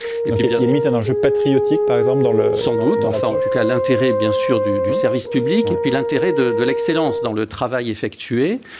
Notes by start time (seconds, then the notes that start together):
0.00 A#4
1.02 G#4
2.60 A#4
3.12 C5
5.24 A#4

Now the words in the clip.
Et puis, il y a limite un enjeu patriotique, par exemple, dans le. Sans doute, enfin, en tout cas, l'intérêt, bien sûr, du, mmh. service public, et puis l'intérêt de, l'excellence dans le travail effectué